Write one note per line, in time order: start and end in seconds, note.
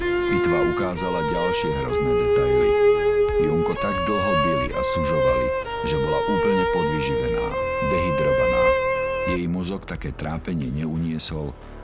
0.00 0.92 F4
0.95 1.88 A#4
1.88 3.75 G#4
3.75 4.69 C#5
4.71 5.64 C5
5.64 7.50 A#4
7.50 9.37 C5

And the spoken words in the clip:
Pitva ukázala ďalšie hrozné detaily. Junko tak dlho byli a sužovali, že bola úplne podvyživená, dehydrovaná. Jej mozog také trápenie neuniesol